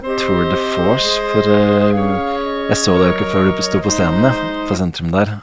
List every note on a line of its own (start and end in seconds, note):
0.00 0.95 C4
0.00 1.00 G4
0.00 1.93 C5
0.00 1.90 D#5
0.99 1.93 G#3
0.99 2.90 G#4
1.90 2.86 C#4
1.90 3.82 C#5
1.90 2.38 F5
2.42 4.78 D#5
2.86 3.82 F#3
2.86 3.84 A#4
3.82 4.78 G#3
3.82 4.78 D#4
3.82 4.77 C5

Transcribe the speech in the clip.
Tour de Force. For eh, jeg så deg jo ikke før du sto på scenen, ja, på sentrum der.